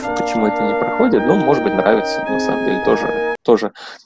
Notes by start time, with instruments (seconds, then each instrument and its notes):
0.00 tuba A#3, trombone D4, horn A#4, trumpet F5
1.15 trombone D#4, tuba D#4, trumpet G5
1.73 tuba C#4
2.25 tuba C4, horn G#4, trumpet G#5
2.82 tuba A#3, horn A#4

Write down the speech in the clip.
почему это не проходит. Ну, может быть, нравится, на самом деле, тоже, тоже